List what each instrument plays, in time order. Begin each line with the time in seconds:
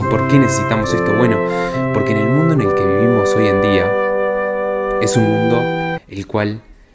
0.00 tuba C3, trombone C4, horn E4, trumpet C5
0.83 tuba F3, horn A4, trumpet D5
1.27 trumpet E5
1.49 trumpet F5
1.71 tuba C3, horn G4, trumpet E5
2.57 tuba G3, trombone B3, trumpet D5
5.13 tuba E3, trumpet G5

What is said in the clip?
¿Y por qué necesitamos esto? Bueno, porque en el mundo en el que vivimos hoy en día es un mundo el cual